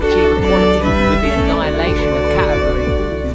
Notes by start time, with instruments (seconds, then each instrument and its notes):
0.00 cello D4, viola D4, violin F#4 A4
0.39 cello F#3, violin A4 D5
0.79 cello G3, violin B4 E5
1.20 cello A3, viola C#4, violin A4
1.44 violin D5
1.61 cello D3, viola A3, violin F#4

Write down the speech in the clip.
achieve equality with the annihilation of category is